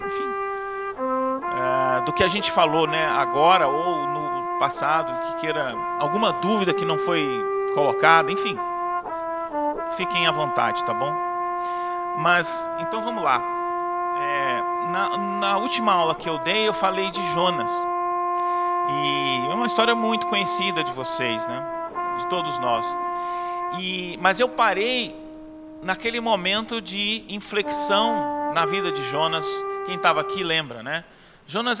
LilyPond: \new Staff \with { instrumentName = "trombone" } { \time 4/4 \tempo 4 = 63 g'4 c'8 f'4 e'8 f'4~ | f'4 e'4 f'4 g'4~ | g'4 f'8 e'8 d'16 e'16 f'4.~ | f'4 e'4 f'2~ |
f'4 e'4 f'2~ | f'2 e'4 f'4~ | f'4 dis'2.~ | dis'4 d'4 g'2 | }